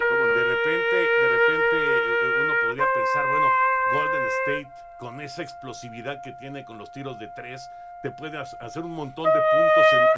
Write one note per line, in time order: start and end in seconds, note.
0.00 2.76 A#4
2.79 4.62 C5
4.62 9.23 F5
9.23 10.15 D#5